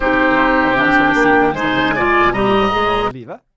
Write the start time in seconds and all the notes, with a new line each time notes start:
0.00 C4 D#4 G4 C5
0.75 D4 G5
1.14 A#3
1.53 G#3 D#4 C5 G#5
1.95 F4 D5
2.32 G3 G4 D#5 A#5
2.70 G#3 G#4